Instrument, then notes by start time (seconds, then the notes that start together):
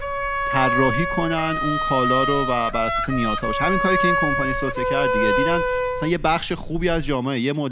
oboe
0.00 C#5
1.36 D#5
2.72 E5
3.09 D#5
3.41 C#5
4.74 B4